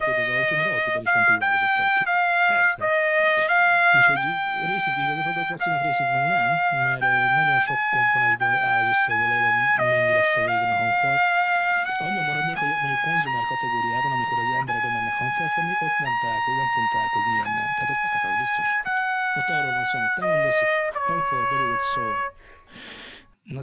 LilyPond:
\new Staff \with { instrumentName = "trumpet" } { \time 4/4 \tempo 4 = 86 dis''4. f''8 g''4 f''4 | dis''4 f''4 g''2 | f''2 g''4 gis''4 | g''4 gis''4 dis''4 f''4~ |
f''4 fis''4 gis''4 ais''4~ | ais''4 gis''2 ais''4~ | ais''4 gis''2 fis''4~ | fis''4 dis''4 cis''2 | }